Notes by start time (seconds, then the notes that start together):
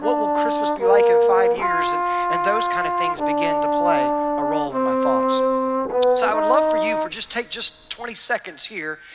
0.00 D4
0.78 A#3
1.61 F4
3.17 D4
4.71 C4
5.91 B3
6.31 D#4